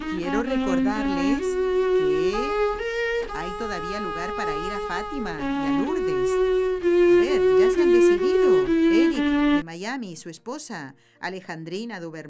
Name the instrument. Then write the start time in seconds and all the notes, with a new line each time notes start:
viola
0.00 D#4
0.23 C#4
0.45 C4
0.95 C#4
1.39 F#4
2.32 G#4
2.79 A#4
3.28 G#4
5.38 C#4
5.87 F#4
6.82 F4
7.27 F#4
7.75 F4
8.18 F#4
8.66 E4
9.15 D4